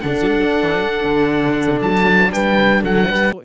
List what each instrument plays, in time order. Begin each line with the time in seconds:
0.00 viola D4, cello D4, horn A4, oboe F#5
1.04 cello D3
1.80 cello F#3, oboe A5
2.32 cello G3, horn B4, oboe G5
2.82 cello F#3, horn A4, oboe F#5
3.08 cello G3, horn B4